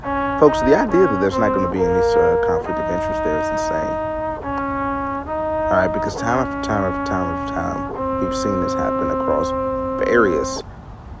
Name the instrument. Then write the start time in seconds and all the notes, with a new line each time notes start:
trombone
0.03 C#4
0.45 D#4
0.88 C#4
1.30 C4
1.76 A#3
2.65 D#4
4.42 C#4
5.25 D#4
6.16 C#4
7.96 C4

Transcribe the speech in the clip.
Folks, the idea that there's not going to be any uh, conflict of interest there is insane. All right, because time after time after time after time, we've seen this happen across various